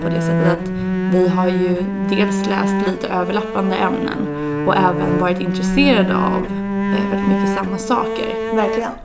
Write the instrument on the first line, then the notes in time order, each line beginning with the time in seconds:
cello
0.00 E3
0.58 F#3
1.76 G3
2.93 A3
4.13 D3
5.26 F#3
6.45 G3
7.64 A3